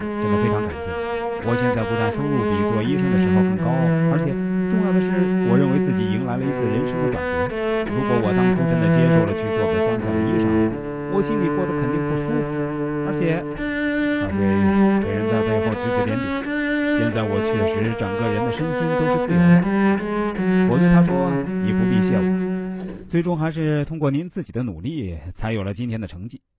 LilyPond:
\new Staff \with { instrumentName = "cello" } { \time 4/4 \tempo 4 = 84 gis4 ais4 b8 ais8 gis4 | fis4 e4 fis2~ | fis4 b,4 b8 a8 gis8 fis8 | e4 a4 a,4 d4~ |
d2. d'4 | g4 a4 b8 cis'8 d'4 | a4 ais4 b4 f8 g8 | gis8 fis8 f8 cis8 fis2 | }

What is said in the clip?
真的非常感谢你。我现在不但收入比做医生的时候更高，而且重要的是，我认为自己迎来了一次人生的转折。如果我当初真的接受了去做个乡下的医生，我心里过得肯定不舒服，而且还会被人在背后指指点点。现在我确实整个人的身心都是自由的。”我对他说：“你不必谢我，最终还是通过您自己的努力，才有了今天的成绩。”